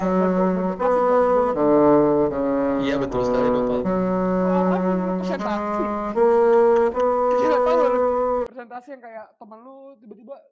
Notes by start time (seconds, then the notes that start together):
0.00 F#3
0.78 B3
1.54 D3
2.29 C#3
3.09 B2
3.83 F#3
5.38 G#3
6.14 A#3
6.93 B3